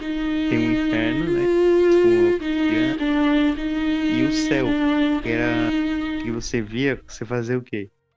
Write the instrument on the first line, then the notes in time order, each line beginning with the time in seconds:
viola
0.00 D#4
1.26 F4
2.40 D#4
2.99 D4
3.56 D#4
4.64 D4
5.24 D#4